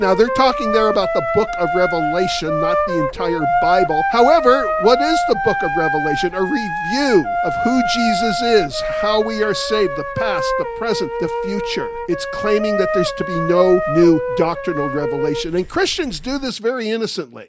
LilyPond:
\new Staff \with { instrumentName = "flute" } { \time 4/4 \tempo 4 = 124 ais'8 c''8 d''4 e''4 f''4~ | f''4 d''4 c''8 ais'8 f''4 | g''8 f''8 dis''4 f''4 g''4~ | g''4 gis''2 f''4~ |
f''2 dis''4 cis''4~ | cis''4 c''4 ais'2~ | ais'4 cis''4 dis''4 cis''4 | dis''4 b'4 cis''4 ais'4 | }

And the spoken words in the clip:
Now, they're talking there about the book of Revelation, not the entire Bible. However, what is the book of Revelation? A review view of who Jesus is, how we are saved, the past, the present, the future. It's claiming that there's to be no new doctrinal revelation. And Christians do this very innocently.